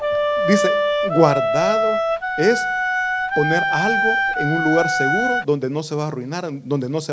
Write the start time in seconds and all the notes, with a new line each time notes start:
0.00 D5
1.09 E5
2.20 F#5
3.29 G5
4.34 F#5